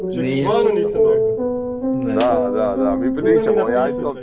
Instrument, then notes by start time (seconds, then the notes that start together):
tuba
0.00 F#3
0.46 G#3
0.94 A3
1.37 B3
1.81 C4
2.29 B3
2.74 C4
3.21 A3
3.66 B3